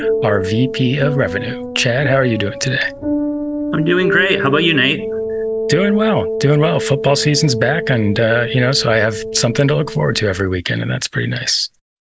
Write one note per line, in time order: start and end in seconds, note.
0.00 1.00 A3
1.00 2.00 B3
2.01 3.01 C#4
3.01 3.99 D4
3.99 4.97 G3
4.97 10.47 A3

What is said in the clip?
our VP of Revenue. Chad, how are you doing today? I'm doing great. How about you, Nate? Doing well, doing well. Football season's back, and, uh, you know, so I have something to look forward to every weekend, and that's pretty nice.